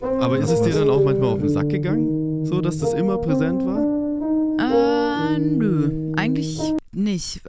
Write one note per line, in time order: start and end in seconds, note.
0.02 0.46 C4
0.46 0.70 A#3
0.72 0.94 G#3
0.94 1.39 G3
1.39 1.85 D3
1.85 2.79 D#3
2.81 3.27 A#3
3.27 3.74 C4
3.74 4.20 D4
4.20 4.67 D#4
4.69 5.15 A#3
5.15 6.56 D#3
6.59 6.79 D#4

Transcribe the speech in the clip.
Aber ist es dir dann auch manchmal auf den Sack gegangen? So, dass das immer präsent war? Äh, nö, eigentlich nicht.